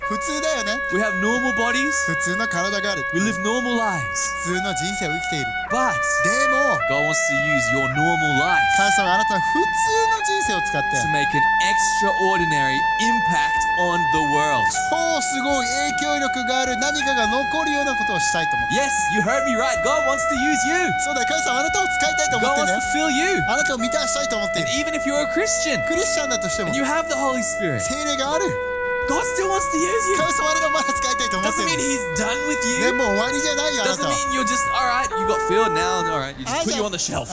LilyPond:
\new Staff \with { instrumentName = "trumpet" } { \time 4/4 \tempo 4 = 53 cis''1 | fis''4 d''4 e''4 fis''8 g''8 | a''4 gis''4 a''2~ | a''4 fis''2 gis''4~ |
gis''4 e''4 fis''2~ | fis''4 e''2.~ | e''4 b'4 cis''2 | b'2 cis''4 a'4 | }